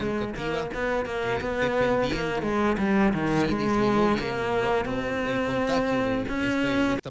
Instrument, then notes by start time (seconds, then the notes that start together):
cello
0.00 G#3
0.35 A#3
0.74 B3
1.05 A#3
1.40 B3
2.12 A#3
2.42 G#3
2.78 G3
3.13 D#3
3.48 G#3
4.19 A#3
4.85 C4
6.28 C#4